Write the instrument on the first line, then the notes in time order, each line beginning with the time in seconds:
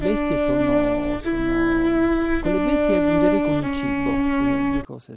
viola
0.00 D4
1.24 E4
2.43 D4
3.62 C#4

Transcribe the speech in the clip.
bestie sono, sono, Con le bestie aggiungerei con il cibo, perché le due cose